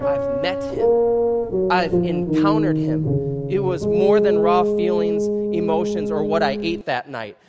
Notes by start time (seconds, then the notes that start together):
0.00 C#4
0.77 A#3
1.51 F#3
1.91 F3
2.26 D#3
3.06 C#3
3.80 G#3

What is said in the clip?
I've met him, I've encountered him. It was more than raw feelings, emotions, or what I ate that night.